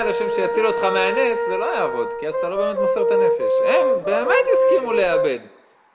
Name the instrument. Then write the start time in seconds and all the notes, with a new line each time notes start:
horn
0.00 A#4
2.30 C5
2.54 D5
2.75 C5
2.97 A#4
3.38 C5
4.03 D5
4.23 B4
4.43 C5
4.83 A#4
5.09 C5